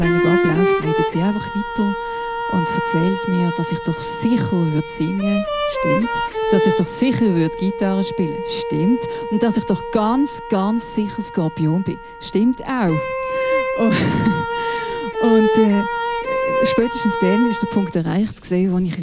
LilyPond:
\new Staff \with { instrumentName = "violin" } { \time 4/4 \tempo 4 = 107 f'4 g'8 a'8 ais'2~ | ais'1~ | ais'4~ ais'16 dis''8 d''8 c''8 ais'8 a'8.~ | a'16 ais'2.~ ais'8.~ |
ais'1~ | ais'2. c''4~ | c''4 ais'2 a'4 | ais'4 c''4 ais'2 | }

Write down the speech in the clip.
eigentlich abläuft, redet sie einfach weiter und erzählt mir, dass ich doch sicher würde singen, stimmt, dass ich doch sicher würde Gitarre spielen, stimmt, und dass ich doch ganz, ganz sicher Skorpion bin, stimmt auch. Und, äh, spätestens dann ist der Punkt erreicht, wo ich